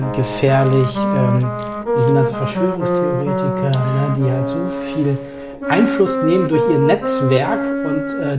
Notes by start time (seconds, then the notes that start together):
0.00 G#2
0.46 G#3
0.93 G3
1.40 G#3
1.85 A#3
2.31 G#3
2.53 F#3
2.78 F3
3.25 F#3
3.71 G#3
4.17 C#3
5.60 C#4
6.03 C4
6.51 A#3
7.00 C4
7.41 C#4